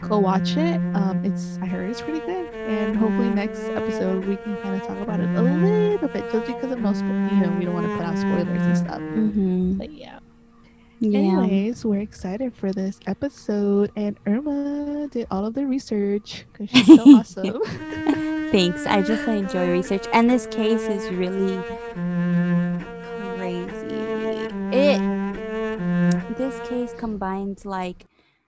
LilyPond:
\new Staff \with { instrumentName = "cello" } { \time 4/4 \tempo 4 = 71 f2 ais4 a8 g8 | a4 ais4 f4 ais4 | g4 gis8 g8 f8 dis8 ais4~ | ais1~ |
ais1~ | ais4 dis'4 d'4 c'8 ais8 | a4 ais4 f4 ais4 | a4 g4 a8 f8 ais4 | }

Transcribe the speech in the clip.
Go watch it. Um, it's I heard it's pretty good, and hopefully next episode we can kind of talk about it a little bit, just because of no, spo- you know, we don't want to put out spoilers and stuff. hmm But yeah. yeah Anyways, we're excited for this episode, and Irma did all of the research because she's so awesome. Thanks i just like enjoy research and this case is really crazy it this case combines like